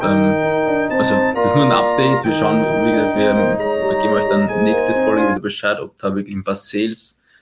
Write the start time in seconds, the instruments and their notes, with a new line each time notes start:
0.00 tuba D#3, trombone D#4, horn A#4, trumpet G5
0.42 tuba D#4
0.66 tuba D4
0.89 tuba C4, horn C5, trumpet A5
1.34 tuba A#3, trombone F4, horn D5, trumpet A#5
2.23 tuba D#3, trombone D#4, horn A#4, trumpet G5
2.68 tuba D#4
2.91 tuba D4
3.15 tuba C4, horn C5
3.36 tuba A#3
3.57 tuba G#3, horn C#5, trumpet A#5
3.81 tuba G3
4.03 tuba G#3
4.25 tuba G3
4.47 tuba G#3, horn C5, trumpet G#5
4.70 tuba A#3
4.94 tuba C4
5.13 tuba D4, trombone F4